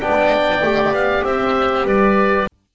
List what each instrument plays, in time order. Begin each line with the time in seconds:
0.00 double bass B3, trombone D4, clarinet D5, oboe G5
0.61 double bass A3, trombone G4
0.91 double bass B3, oboe F5
1.24 double bass C4, clarinet C5, oboe E5
1.84 double bass G3, clarinet B4, oboe D5